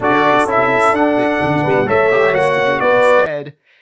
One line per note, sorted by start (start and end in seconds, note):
0.00 0.45 D4
0.00 0.47 F#4
0.00 1.62 A4
0.00 0.49 D5
0.45 0.91 C#4
0.45 0.94 E4
0.45 0.95 E5
0.91 1.38 D4
0.91 1.86 D4
0.91 1.88 F#5
1.41 1.64 D3
1.62 1.89 G3
1.62 1.86 B4
1.86 2.33 A3
1.86 2.09 A4
1.86 2.80 C#5
1.86 2.35 E5
2.11 2.33 G4
2.33 2.80 A#3
2.33 3.26 F#4
2.33 2.79 F#5
2.79 3.26 B3
2.79 3.26 B4
2.79 3.26 D5